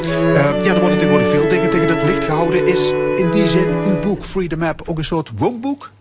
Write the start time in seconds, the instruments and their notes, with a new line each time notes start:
0.00 cello E3, viola E4, violin C#5
0.07 violin G#4
0.47 cello F#3, viola D4, violin A4 D5
1.38 cello C#3, viola E4, violin E5
2.31 cello D3, viola F#4, violin B4
3.19 cello E3, viola E4, violin G#4
3.66 viola D4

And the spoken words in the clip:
Eh, ja, er worden tegenwoordig veel dingen tegen het licht gehouden. Is in die zin uw boek, Free the Map, ook een soort wokeboek?